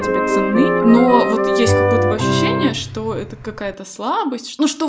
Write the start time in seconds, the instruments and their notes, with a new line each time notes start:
0.00 tuba G#3, trombone C4, horn D#4, trumpet C5
0.27 tuba G3
0.53 tuba F3, horn G#4, trumpet D5
0.87 trumpet D#5
0.96 trumpet F5
1.07 tuba G3, horn G4, trumpet D#5
1.36 trumpet D5
1.63 tuba G2, trombone B3
1.92 horn F4
2.18 tuba C3, trombone G3, horn E4, trumpet C5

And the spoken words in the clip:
тебе ценны, но вот есть как будто бы ощущение, что это какая-то слабость, ну что